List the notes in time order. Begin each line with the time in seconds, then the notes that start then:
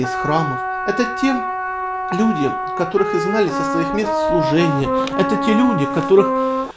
0.02 F#4
2.96 G#4
3.48 C#4
4.03 D#4
4.57 C#4
4.83 C4
5.08 C#4
6.15 C4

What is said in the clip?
из храмов. Это те люди, которых изгнали со своих мест служения. Это те люди, которых